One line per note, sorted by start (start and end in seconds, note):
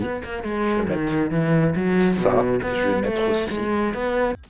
0.00 0.22 B3
0.24 0.43 A#3
0.43 0.87 G#3
0.87 1.30 D#3
1.30 1.74 E3
1.75 2.17 F#3
2.17 2.60 B2
2.63 3.03 B3
3.03 3.47 A3
3.50 3.93 G#3
3.93 4.35 B3